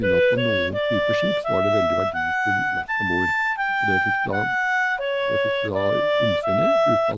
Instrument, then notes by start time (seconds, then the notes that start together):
clarinet
0.02 B4
0.36 C#5
0.72 D5
1.43 E5
2.13 F#5
2.87 A5
3.56 G5
4.31 F#5
4.98 C#5
5.73 D5
6.42 E5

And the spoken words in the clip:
finne at på noen typer skip så var det veldig verdifull last om bord. Og det fikk de da det fikk de da innsyn i, uten